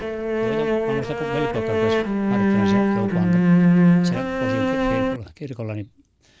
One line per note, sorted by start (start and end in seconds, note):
0.00 1.03 A3
1.03 1.54 A#3
1.54 2.05 A3
2.05 3.08 G3
3.11 4.13 F3
4.13 5.16 C4